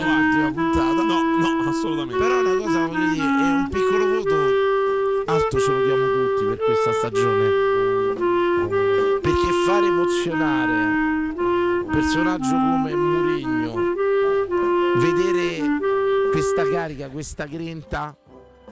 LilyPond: \new Staff \with { instrumentName = "clarinet" } { \time 4/4 \tempo 4 = 114 dis'4 e'2. | fis'4 e'8 dis'8 cis'4 fis'4 | g'2 a'8 g'4.~ | g'8 a'4 g'2 f'8~ |
f'8 g'4 f'2 dis'8~ | dis'4. f'4 dis'4 c'8~ | c'8 f'4 dis'8 f'8 g'4 f'8~ | f'4. d'8 g'2 | }